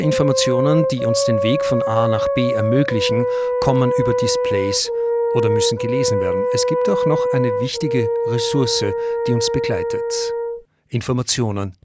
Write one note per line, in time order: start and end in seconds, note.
0.00 0.96 C5
0.96 2.88 C#5
2.88 4.81 B4
4.84 5.76 A#4
5.76 7.69 B4
7.73 10.64 A#4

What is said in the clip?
Informationen, die uns den Weg von A nach B ermöglichen, kommen über Displays oder müssen gelesen werden. Es gibt auch noch eine wichtige Ressource, die uns begleitet. Informationen,